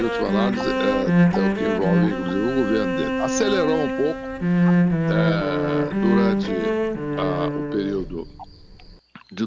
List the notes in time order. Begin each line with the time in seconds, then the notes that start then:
0.00 A#3
0.27 G3
0.55 C4
1.06 F3
1.32 G3
1.55 A3
1.83 F3
2.10 C4
4.40 F3
4.90 E3
5.39 D3
5.91 G3
6.46 A3
6.95 D3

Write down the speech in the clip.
última análise, é, é o que envolve, inclusive, o governo dele. Acelerou um pouco é, durante o período de